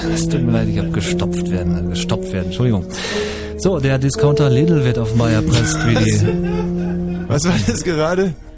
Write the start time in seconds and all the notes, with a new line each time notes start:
0.00 E3
1.05 F3
2.08 F#3
3.10 G#3
4.14 A3
5.17 D#3
6.20 F3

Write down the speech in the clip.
Es tut mir leid, ich habe gestopft werden, gestoppt werden, Entschuldigung. So, der Discounter Lidl wird offenbar erpresst, wie die... Was war das gerade?